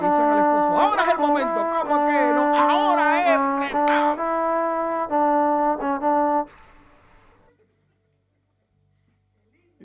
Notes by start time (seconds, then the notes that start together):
0.00 D4
0.94 E4
1.17 D4
1.39 E4
1.85 D4
3.24 C#4
3.72 D4
4.17 E4
5.09 D4
5.80 C#4
6.00 D4